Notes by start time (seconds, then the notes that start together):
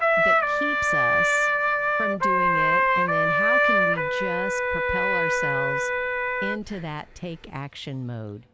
0.00 E5
0.41 D5
2.20 C5
3.07 D5
3.95 B4